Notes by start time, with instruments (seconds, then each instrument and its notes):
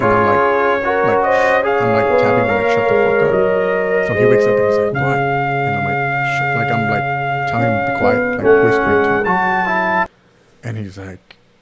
0.00 tuba C#4, trombone F4, horn G#4, trumpet C#5
0.84 trombone F#4, horn A#4
1.22 horn C5, trumpet D#5
1.62 trombone G#4, horn C#5, trumpet F5
2.09 tuba B3
2.48 tuba A#3, trombone A#4
2.88 tuba G#3
3.30 tuba F#3, trumpet D#5
4.12 tuba G#3, trombone G#4, horn C5
4.92 tuba C#3, horn C#5, trumpet F5
7.57 tuba C#4
8.00 tuba B3
8.40 tuba A3, trombone C#4, trumpet F#5
8.85 tuba G#3
9.24 tuba F#3, trombone F#4, trumpet A5
9.66 trombone E4